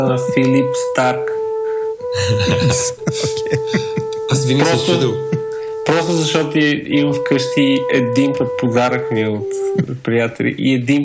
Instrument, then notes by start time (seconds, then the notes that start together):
horn
0.00 B4
1.01 A4
1.98 B4
2.97 A4
6.89 B4
8.86 A4
9.37 G4